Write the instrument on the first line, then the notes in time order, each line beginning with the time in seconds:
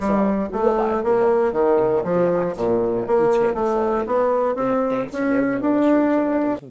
bassoon
0.00 G3
0.52 A3
1.03 A#3
1.52 D#3
2.04 F3
2.56 A#2
3.06 A#3
3.53 A3
4.06 B3
4.55 C4
5.12 C#4
5.60 D4